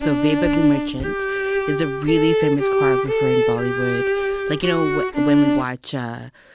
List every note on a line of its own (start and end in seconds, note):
0.00 1.00 D4
1.02 2.05 G4
2.06 2.58 A4
2.58 3.08 G4
3.08 3.58 A4
3.58 4.60 G4
4.62 5.13 F#4
5.13 5.64 D4